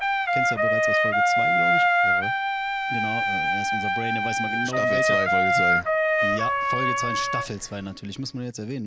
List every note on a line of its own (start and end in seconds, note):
0.00 0.27 G5
0.27 0.54 F5
0.56 1.12 D#5
1.12 2.21 F5
2.21 4.71 G5
4.71 5.25 D#5
5.25 5.81 F5
5.85 6.38 D#5
6.38 7.49 C#5